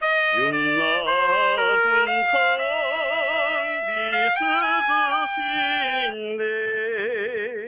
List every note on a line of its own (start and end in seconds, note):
0.01 0.52 D#5
0.52 1.03 D5
1.06 1.57 C5
1.57 2.06 A#4
2.06 2.58 F5
2.58 4.12 E5
4.12 4.36 F5
4.36 4.61 G5
4.61 5.10 G#5
5.10 6.13 G5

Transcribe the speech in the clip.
用那滚烫的赤子心灵，